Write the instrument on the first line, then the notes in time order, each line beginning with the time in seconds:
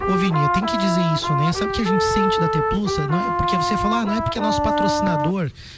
trombone
0.00 G4
0.32 F4
0.62 E4
1.22 F4
1.54 G4
1.84 A4
2.86 G4
3.10 F4
4.05 E4
4.38 D4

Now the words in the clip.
Ô Vininha, tem que dizer isso, né? Sabe o que a gente sente da T Plus? Não é porque você falou, ah, não é porque é nosso patrocinador.